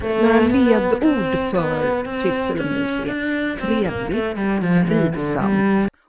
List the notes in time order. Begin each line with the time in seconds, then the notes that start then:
0.01 A3
0.50 B3
1.03 C4
1.55 B3
2.05 C4
2.58 C#4
3.06 D4
3.59 C4
3.86 A#3
4.12 A3
4.35 G3
4.61 F3
4.88 E3
5.15 D3
5.39 G3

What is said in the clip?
Några ledord för trivsel och mys är trevligt, trivsamt,